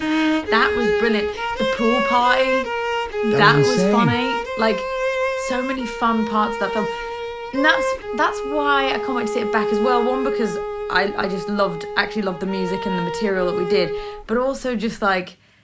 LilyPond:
\new Staff \with { instrumentName = "violin" } { \time 4/4 \tempo 4 = 135 dis'4 gis'2 ais'8 c''8 | cis''4 c''4 ais'4 gis'4~ | gis'4 ais'4 c''2~ | c''4 ais'2.~ |
ais'4 c''4 gis'2~ | gis'1~ | gis'1 | ais'2 gis'2 | }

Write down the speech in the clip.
that was brilliant. The pool party, That that, was was, funny. Like so many fun parts of that film. And that's that's why I can't wait to see it back as well. One because I I just loved actually loved the music and the material that we did, but also just like